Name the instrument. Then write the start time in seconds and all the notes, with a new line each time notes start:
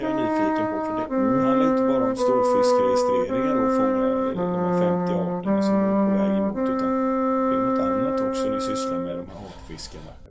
bassoon
0.00 D#4
1.09 C4
2.16 B3
3.27 C4
4.34 F3
5.44 G3
6.53 C4